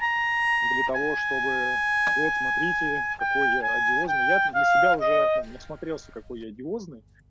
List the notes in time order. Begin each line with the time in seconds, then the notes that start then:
0.00 A#5
0.93 G#5
3.18 G5
3.61 G#5
4.06 G5
4.52 F5
4.98 D#5